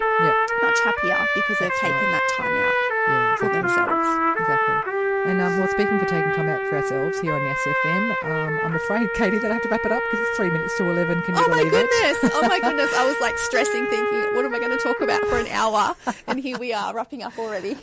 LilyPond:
\new Staff \with { instrumentName = "trumpet" } { \time 4/4 \tempo 4 = 124 a'4 ais'4 d''4. c''8~ | c''4 b'4 a'4 g'8 f'8 | e'4 a'4 g'2~ | g'2. c''4~ |
c''4 ais'8 a'8 ais'2~ | ais'1 | c''4 ais'2. | gis'2 ais'4 gis'4 | }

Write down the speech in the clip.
Yep. much happier because they've taken right. that time out Yeah, for themselves. Exactly. And um, well, speaking for taking time out for ourselves here on Yes FM, um, I'm afraid, Katie, that I have to wrap it up because it's three minutes to eleven. Can you Oh my goodness! Oh my goodness! I was like stressing, thinking, what am I going to talk about for an hour? And here we are, wrapping up already.